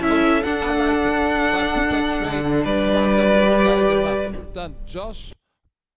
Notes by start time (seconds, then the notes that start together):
0.00 C#4 E4 A4 E5
0.43 D4 F#5
2.23 D3
2.64 G3 B4 D5
3.46 G4